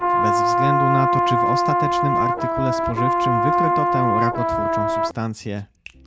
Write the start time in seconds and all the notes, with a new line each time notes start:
0.00 F4
2.37 E4
2.96 F4
4.33 E4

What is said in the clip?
bez względu na to, czy w ostatecznym artykule spożywczym wykryto tę rakotwórczą substancję.